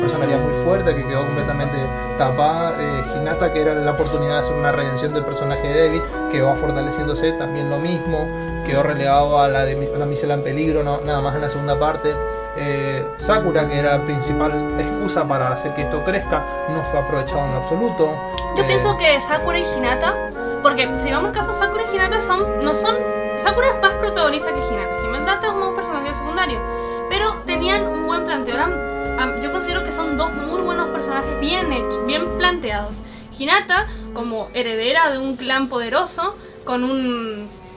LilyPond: <<
  \new Staff \with { instrumentName = "trumpet" } { \time 4/4 \tempo 4 = 59 dis''2~ dis''8 e''8 fis''4 | dis''4 e''4 fis''4 gis''4~ | gis''4 e''2.~ | e''4 fis''2 gis''4~ |
gis''4 ais''2 gis''4 | fis''4 f''4 dis''2 | f''4 cis''2 dis''4 | f''2 dis''2 | }
  \new Staff \with { instrumentName = "horn" } { \time 4/4 fis'4 b'2 cis''4 | b'4 gis'4 b'2~ | b'4 cis''2.~ | cis''4 a'2 d''4 |
cis''2. c''4 | ais'4 gis'8 ais'8 c''2~ | c''4 ais'2 gis'4~ | gis'2 ais'4 gis'4 | }
  \new Staff \with { instrumentName = "trombone" } { \time 4/4 b4 fis'2.~ | fis'4 e'4 fis'4 e'4~ | e'2. a'4~ | a'4 fis'2. |
f'4 fis'4 f'4 dis'4 | cis'8 dis'8 f'8 g'8 gis'2 | f'2. dis'4 | cis'2. c'4 | }
  \new Staff \with { instrumentName = "tuba" } { \time 4/4 b,2 b4 ais4 | b4 cis'4 dis'4 e'4 | e4 a2.~ | a4 d4 d'4 cis'8 b8 |
cis'4 fis2 gis4 | ais8 c'8 cis'4 gis2 | a4 ais2 c'4 | cis'2 g4 gis4 | }
>>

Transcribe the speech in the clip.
personalidad muy fuerte, que quedó completamente tapada, eh, Hinata, que era la oportunidad de hacer una redención del personaje débil, que va fortaleciéndose, también lo mismo, quedó relegado a la de la misela en peligro, no- nada más en la segunda parte. Eh, Sakura, que era la principal excusa para hacer que esto crezca, no fue aprovechado en lo absoluto. Yo Eh, pienso que Sakura y Hinata, porque si vamos al caso, Sakura y Hinata son, no son, Sakura es más protagonista que Hinata. Hinata es más un personaje secundario, pero tenían un buen planteo. Eran, yo considero que son dos muy buenos personajes bien hechos, bien planteados. Hinata como heredera de un clan poderoso con un,